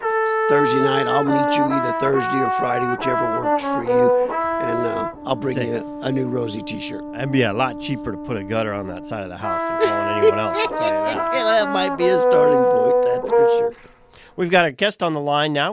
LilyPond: \new Staff \with { instrumentName = "trombone" } { \time 4/4 \tempo 4 = 140 a'2. d'4 | e'4 fis'2 e'4 | d'8 cis'8 b4 e'2 | d'1~ |
d'1~ | d'2 e'2~ | e'4 dis'4 e'4 cis'4 | b2. ais4 | }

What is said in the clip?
Thursday night. I'll meet you either Thursday or Friday, whichever works for you, and uh, I'll bring Say- you a, a new Rosie T-shirt. It'd be a lot cheaper to put a gutter on that side of the house than calling anyone else. I'll tell you that. Yeah, that might be a starting point. That's for sure. We've got a guest on the line now.